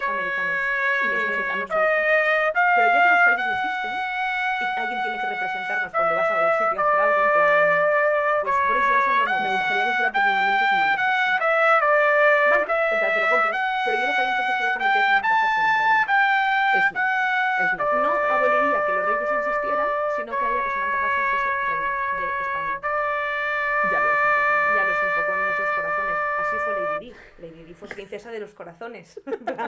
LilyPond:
\new Staff \with { instrumentName = "trumpet" } { \time 4/4 \tempo 4 = 71 cis''2 dis''4 f''4 | fis''2. e''4 | d''2 cis''4 fis''4 | g''4 fis''8 e''8 d''4 e''4 |
fis''4. g''8 a''4 g''4 | fis''4 d''2. | cis''2. d''4~ | d''1 | }